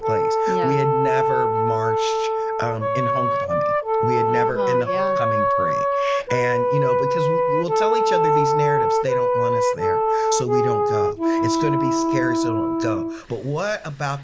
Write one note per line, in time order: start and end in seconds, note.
0.00 2.78 A4
2.78 3.47 C#5
3.47 3.82 D5
3.82 4.52 A4
4.53 4.84 B4
4.84 6.23 C#5
6.27 7.66 B4
7.66 9.05 A4
9.05 9.75 B4
9.75 10.43 A4
10.43 11.13 G#4
11.13 13.23 E4